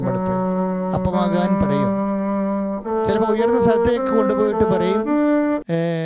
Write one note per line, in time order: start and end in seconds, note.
0.00 1.11 F#3
1.11 2.80 G3
2.84 3.37 A3
3.37 3.93 A#3
3.95 4.51 C4
4.51 5.04 A3
5.04 5.60 D4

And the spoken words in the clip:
ഇവിടുത്തെ അപ്പമാകാൻ പറയും. ചിലപ്പോൾ ഉയർന്ന സ്ഥലത്തേക്ക് കൊണ്ടുപോയിട്ട് പറയും.